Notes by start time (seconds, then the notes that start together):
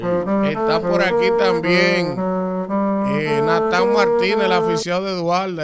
0.02 F3
0.25 G3
0.54 A3
0.81 F3
1.08 A#3
1.61 F3
2.15 F#3
2.67 G3
3.25 A3
3.75 A#3
4.27 A3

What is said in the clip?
Está por aquí también eh, Natán Martínez, el aficionado de Eduardo.